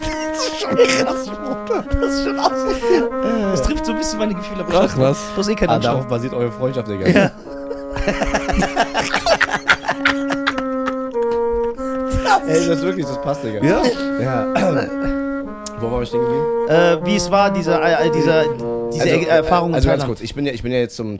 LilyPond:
\new Staff \with { instrumentName = "bassoon" } { \time 4/4 \tempo 4 = 97 dis'4 c'4 gis4 cis'4 | c'8 ais8 c'8 gis8 dis'4 gis4~ | gis1 | cis1 |
cis'4 c'4 ais4 c'4 | cis'4 cis4 dis'8 cis'8 c'4 | cis'4 gis4 ais4 dis8 f8 | g8 dis8 ais4 ais,4 dis4 | }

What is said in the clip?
Das ist schon krass, Bruder. Das ist schon aus. Das trifft so ein bisschen meine Gefühle. Aber Ach, was? Du hast eh keinen Ah, darauf basiert eure Freundschaft, Digga. Ja. Das Ey, das ist wirklich, das passt, Digga. Ja. Ja. Wo waren wir stehen geblieben? Äh, wie es war, diese, äh, dieser, diese Also, äh, Erfahrung Also ganz kurz, ich bin ja, ich bin ja jetzt zum,